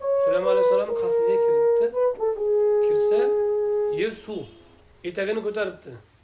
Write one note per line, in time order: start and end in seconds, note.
0.00 0.42 C#5
0.42 0.86 B4
0.87 1.92 A#4
1.92 2.14 B4
2.18 2.36 A4
2.36 4.10 G#4